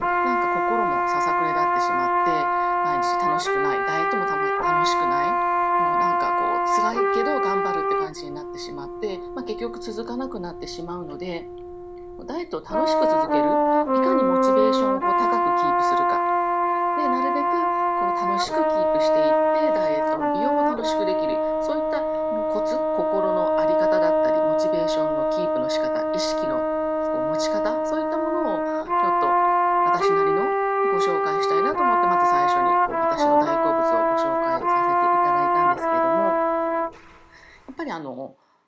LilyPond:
\new Staff \with { instrumentName = "trombone" } { \time 4/4 \tempo 4 = 52 f'2. g'4 | f'2 g'4 f'4~ | f'2. dis'8 d'8 | c'4 f'2. |
dis'4. d'8 dis'2~ | dis'1~ | dis'4 f'4 g'4. f'8~ | f'8 e'16 d'16 e'4 f'4 e'4 | }